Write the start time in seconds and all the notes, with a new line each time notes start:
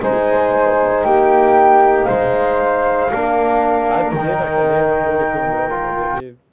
0.00 G#3 D#4 C5 G#5
1.04 A#3 G4 G5
2.04 G#3 C5 F5
3.11 A#3 D4 A#4
4.12 D#3 G5
4.18 D#4
5.69 F4